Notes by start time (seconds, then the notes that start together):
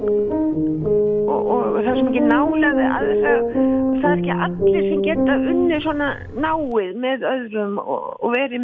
0.00 G#3
0.29 D#4
0.52 D#3
0.83 G#3
1.93 C4
2.16 D4
2.44 D#4
2.70 C4
2.99 G#3
3.25 A#3
3.54 C4
4.03 F3
4.59 G3
5.15 C4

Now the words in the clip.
og, og það er sem ekki nálað við aðra og það er ekki allir sem geta unni svona náið með öðrum og, og verið